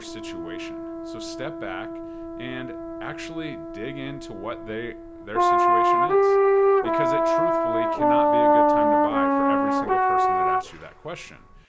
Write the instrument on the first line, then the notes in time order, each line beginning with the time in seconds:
trombone
0.00 E4
5.34 F4
6.09 G4
6.84 E4
7.97 D4
9.10 C#4
9.88 F#4